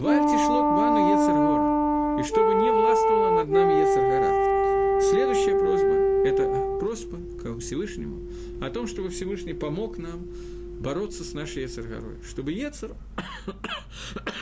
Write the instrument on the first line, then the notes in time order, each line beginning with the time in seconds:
saxophone
0.00 D4
2.29 A4
3.46 G4
6.89 F4